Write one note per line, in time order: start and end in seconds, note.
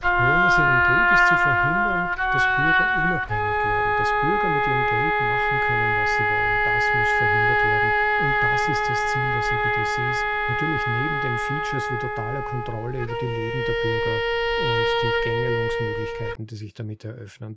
0.02 2.17 F4
2.17 3.26 F#4
3.29 13.08 G#4
13.08 16.35 A#4